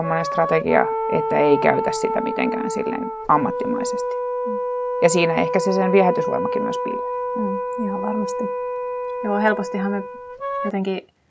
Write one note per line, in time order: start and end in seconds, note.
0.00 0.64 C#5
0.64 3.28 A4
3.30 10.38 B4
10.38 10.71 C#5